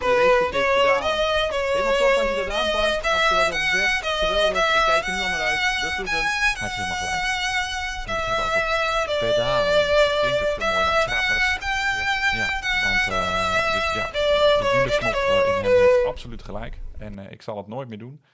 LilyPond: \new Staff \with { instrumentName = "violin" } { \time 4/4 \tempo 4 = 119 b'4 cis''4 dis''4 cis''4~ | cis''4 dis''4 e''4 fis''4 | dis''4 e''4 fis''2 | gis''4 fis''2. |
e''2 d''2~ | d''4 e''4 fis''4 g''4~ | g''4 fis''4 e''2 | d''4 cis''8 d''16 e''16 cis''4 b'4 | }